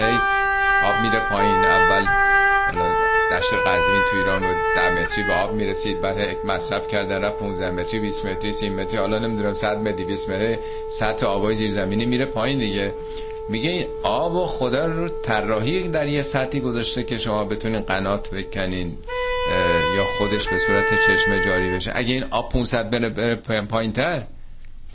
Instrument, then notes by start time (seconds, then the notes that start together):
oboe
0.00 G4
1.37 A4
2.04 G4
2.74 A4
3.39 B4
4.40 A4
5.10 G#4
5.47 A4
19.07 B4
20.45 A4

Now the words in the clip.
هی آب میره پایین. اول حالا دشت قزوین تو ایران به 10 متری به آب می‌رسید. بعد مصرف کردن رفت 15 متری 20 متری 30 متری. حالا نمی‌دونم 100 متری 20 متری. سطح آبای زیرزمینی میره پایین دیگه. میگه آب و خدا رو طراحی در یه سطحی گذاشته که شما بتونین قنات بکنین یا خودش به صورت چشمه جاری بشه. اگه این آب 500 بره, بره پایین تر